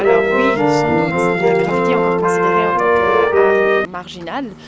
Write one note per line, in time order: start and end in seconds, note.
0.00 0.54 G3
0.00 0.30 A#3
0.00 1.12 A#4
0.00 0.56 E5
0.30 0.57 C4
0.54 0.81 D3
0.54 1.09 D4
0.54 2.21 F5
0.87 1.12 E3
1.09 2.73 F3
1.09 1.37 C4
1.09 1.39 A4
1.39 1.67 A#3
1.39 1.66 G4
1.66 2.21 C4
1.66 2.75 A4
2.21 3.29 F4
2.21 2.78 C5
2.73 3.01 A#3
2.73 3.85 A#4
2.73 3.33 D5
3.05 3.32 A3
3.29 3.85 G3
3.29 3.84 G4
3.29 3.85 D#5